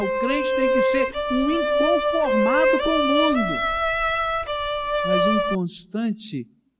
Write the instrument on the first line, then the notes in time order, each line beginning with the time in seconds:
violin
0.00 C5
1.14 D5
2.24 C5
2.79 D5
3.34 E5
4.46 D5